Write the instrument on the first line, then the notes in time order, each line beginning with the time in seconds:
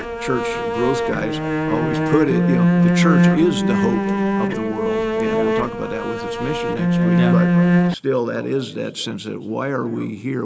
cello
0.00 A#3
1.14 D#3
2.29 F3
3.38 G3
4.52 A3
5.63 A#3
6.77 F3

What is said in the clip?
church growth guys always put it, you know, the church is the hope of the world. And we'll talk about that with its mission next week. Yeah. But still, that is that sense that why are we here?